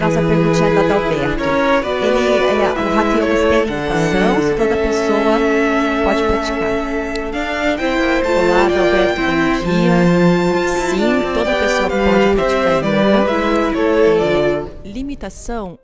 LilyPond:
<<
  \new Staff \with { instrumentName = "violin" } { \time 4/4 \tempo 4 = 131 b'2. cis''4 | d''2 e''4 cis''4 | fis''2 e''2~ | e''1 |
f''4 g''4 a''4 g''4~ | g''4 a''2.~ | a''4 g''4 f''4 e''4 | d''4 e''4 cis''4 d''4 | }
  \new Staff \with { instrumentName = "violin" } { \time 4/4 gis'2. ais'4 | b'2. a'4~ | a'1~ | a'1~ |
a'4 c''2 d''4 | c''1 | d''2 b'4 c''4 | b'2 a'2 | }
  \new Staff \with { instrumentName = "viola" } { \time 4/4 e'1 | fis'2 e'2 | d'2 cis'2~ | cis'1 |
d'4 e'4 f'2 | e'4 f'2.~ | f'4 g'2.~ | g'4 e'2 f'4 | }
  \new Staff \with { instrumentName = "cello" } { \time 4/4 e2 e'8 d'8 cis'4 | b4. a8 gis4 a4 | d8 e8 fis8 d8 a2~ | a1 |
d'4 c'8 ais8 a4 ais4 | c'4 f2 f'8 e'8 | d'8 c'8 b4 g4 c'4 | g4 gis4 a4 d4 | }
>>